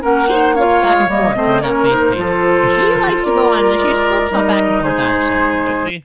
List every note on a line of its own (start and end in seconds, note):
0.00 0.82 A#3
0.00 0.27 C#4
0.00 0.28 A#4
0.00 0.55 F#5
0.28 0.56 D#4
0.28 0.55 C5
0.55 1.08 F4
0.55 1.35 C#5
0.55 1.09 F5
0.82 1.08 G#3
1.08 1.34 G3
1.08 1.34 A#3
1.08 1.61 D#5
1.34 1.62 A3
1.34 1.61 C4
1.34 1.62 C5
1.61 2.16 A#3
1.61 1.89 C#4
1.61 2.15 A#4
1.61 1.88 C#5
1.89 2.14 D#4
1.89 3.22 C5
2.14 3.23 F3
2.14 4.29 F4
2.14 3.26 A4
3.22 3.76 A#3
3.22 4.83 A#4
3.22 4.29 D5
3.76 4.29 G#3
4.30 4.84 G3
4.30 5.90 D#4
4.30 4.83 D#5
4.83 5.90 G#3
4.83 5.90 G#4
4.83 5.90 C5